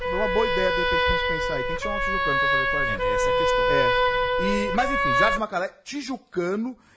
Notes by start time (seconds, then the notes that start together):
0.00 B4
1.81 C#5
2.98 B4
4.79 C#5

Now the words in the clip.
É uma boa ideia, de repente, pra gente pensar aí. Tem que chamar um tijucano pra fazer com a gente. É, essa é a questão. É. E, mas enfim, Jardim Macalé, tijucano.